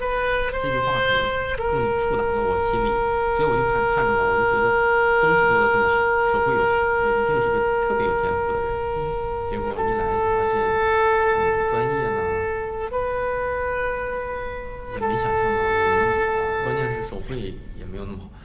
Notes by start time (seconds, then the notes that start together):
0.00 B4
0.52 C5
1.58 A#4
9.75 A4
12.91 B4
15.00 A4